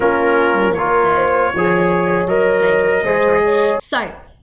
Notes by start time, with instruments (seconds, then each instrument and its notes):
0.00 tuba A#3, trombone C#4, horn F4, trumpet A#4
0.74 trombone F4, horn A#4, trumpet C#5
1.15 horn C5
1.54 tuba F3, trombone G#4, horn C#5
2.26 tuba F#3, trombone A#4, trumpet D#5
3.02 tuba G#3, trombone G#4, horn C5
3.44 horn C#5